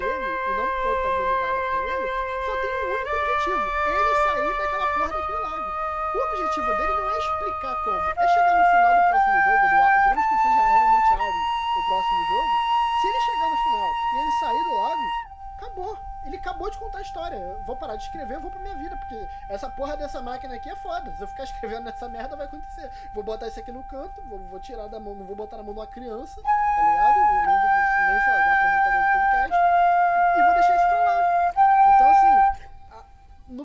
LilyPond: \new Staff \with { instrumentName = "flute" } { \time 4/4 \tempo 4 = 59 c''2. d''4~ | d''4 dis''2. | f''4 g''4 a''4 ais''4~ | ais''2. g''4~ |
g''1~ | g''1~ | g''2 gis''4 g''4~ | g''4 f''2 g''4 | }